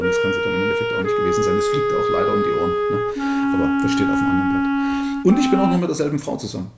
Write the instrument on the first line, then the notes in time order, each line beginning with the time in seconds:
clarinet
0.00 A#4
1.03 G#4
3.15 C#4
5.26 C4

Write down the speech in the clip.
Und das kann es dann im Endeffekt auch nicht gewesen sein. Das fliegt auch leider um die Ohren. Ne? Aber das steht auf einem anderen Blatt. Und ich bin auch noch mit derselben Frau zusammen.